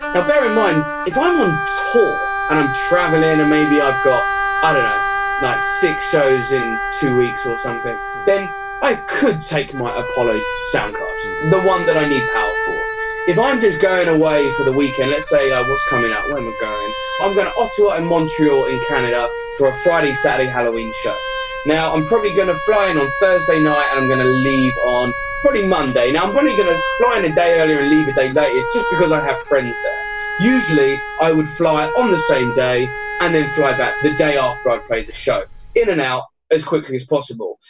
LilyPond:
\new Staff \with { instrumentName = "oboe" } { \time 4/4 \tempo 4 = 55 d'4 g'2.~ | g'1~ | g'4 b'4 a'2~ | a'4 ais'8 c''8 d''4 c''4~ |
c''8 ais'4. gis'4 c''4 | cis''1 | c''4 gis'4 ais'4 gis'4~ | gis'4 ais'4 gis'2 | }